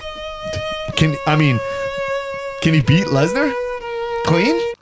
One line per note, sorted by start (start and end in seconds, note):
0.00 0.92 D#5
0.92 2.82 C#5
2.85 3.80 B4
3.80 4.74 A#4